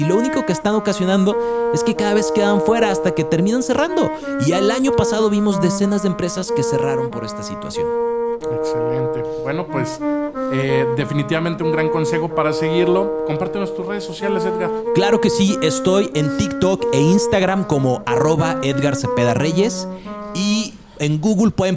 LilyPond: \new Staff \with { instrumentName = "bassoon" } { \time 4/4 \tempo 4 = 93 dis'4 gis4 ais4 dis4~ | dis2 dis'8 cis'8 c'8 ais8 | gis8 g8 gis4 ais4 gis4 | ais4 dis2 dis'8 d'8 |
c'8 ais8 gis4 ais4 dis4~ | dis2 a4 ais4 | c'4 cis'4 ais4 gis4 | ais8 c'8 cis'8 b8 fis4 gis4 | }